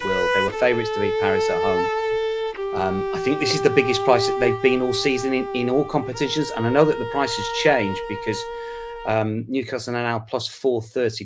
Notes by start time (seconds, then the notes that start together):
0.00 B4
0.51 A4
2.56 G4
6.12 A#4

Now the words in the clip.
Will they were favourites to beat Paris at home? Um, I think this is the biggest price that they've been all season in, in all competitions, and I know that the price has changed because um, Newcastle are now plus four thirty.